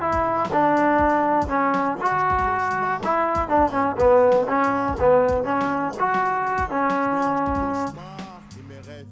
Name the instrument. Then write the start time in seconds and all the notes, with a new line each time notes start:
trombone
0.00 E4
0.52 D4
1.48 C#4
2.01 F#4
3.03 E4
3.48 D4
3.71 C#4
3.97 B3
4.48 C#4
4.99 B3
5.44 C#4
5.99 F#4
6.70 C#4